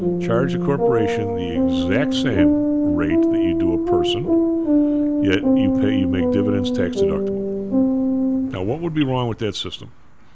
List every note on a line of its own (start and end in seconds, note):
0.00 0.77 F3
0.78 1.55 A#3
1.55 2.31 C4
2.35 3.09 D4
3.09 3.86 E4
3.86 4.24 F4
4.27 4.64 E4
4.64 5.41 D4
5.43 6.19 C4
6.19 6.95 B3
6.95 7.71 G3
7.71 8.48 C4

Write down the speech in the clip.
charge a corporation the exact same rate that you do a person, yet you pay you make dividends tax deductible. Now, what would be wrong with that system?